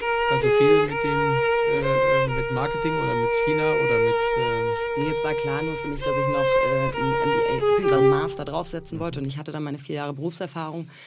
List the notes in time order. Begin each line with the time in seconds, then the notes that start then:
0.00 A#4
0.42 G#4
0.90 A#4
1.82 C5
2.27 A#4
6.00 C5
6.92 A#4
7.60 G#4
7.82 G4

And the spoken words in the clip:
weil so viel mit den äh, mit Marketing oder mit China oder mit. Äh nee, es war klar nur für mich, dass ich noch äh, ein MBA bzw. einen Master draufsetzen wollte und ich hatte dann meine vier Jahre Berufserfahrung.